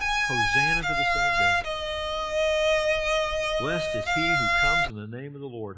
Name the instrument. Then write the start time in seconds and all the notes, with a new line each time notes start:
violin
0.00 G#5
0.82 F5
1.64 D#5
4.05 F5